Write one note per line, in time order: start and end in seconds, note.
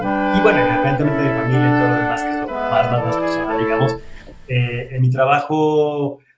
0.00 0.50 G3
0.00 0.99 D4
0.00 0.98 B4
0.00 0.99 G5
0.50 0.98 B3
0.98 1.47 C#4
0.98 1.49 E4
0.98 2.46 A4
0.98 1.48 E5
1.50 2.49 D4
1.50 2.48 F#5
2.46 2.98 G#3
2.46 2.98 B3
2.46 2.95 B4
2.46 2.97 E5
2.96 3.47 E3
2.96 3.98 E4
2.96 3.21 A4
2.96 3.46 D5
3.21 3.45 G#4
3.47 3.96 A3
3.47 3.98 A4
3.47 3.99 C#5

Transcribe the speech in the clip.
y bueno, independientemente de mi familia y todo lo demás, que es lo, más, más, más personal, digamos, en mi trabajo,